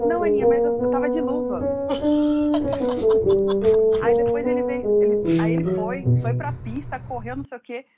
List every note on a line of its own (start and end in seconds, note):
0.00 0.19 A#3
0.19 0.39 G#3
0.40 0.78 A#3
0.78 1.59 B3
1.60 2.00 C#4
2.00 2.61 D4
2.63 2.80 C#4
2.80 3.00 B3
3.01 3.21 A3
3.23 3.62 G3
3.62 4.02 A3
4.03 4.43 A#3
4.43 4.82 B3
4.82 5.23 G#3
5.24 5.64 E3
5.64 6.04 F#3
6.05 6.45 B2